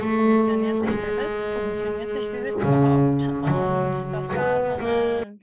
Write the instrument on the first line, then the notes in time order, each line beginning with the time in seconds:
double bass
0.00 A3
0.88 G#3
2.62 C#3
3.47 F#3
4.36 B3
4.79 A#3